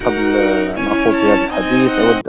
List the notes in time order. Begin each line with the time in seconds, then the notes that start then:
0.00 D#4 F#4 A#4 F#5
0.74 C#4 E4 C#5 G#5
1.13 A5
1.48 C4 D#4 D#5 G#5
1.87 F#5